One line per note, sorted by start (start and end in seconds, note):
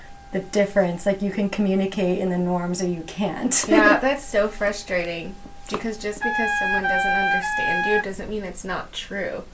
0.00 6.19 G5
6.20 6.82 G#5
6.83 7.41 G5
7.41 8.03 G#5